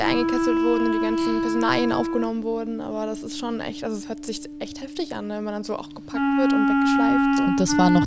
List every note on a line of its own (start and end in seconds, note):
0.00 2.29 E4
2.29 6.13 D4
6.13 7.66 C#4
7.66 8.05 D4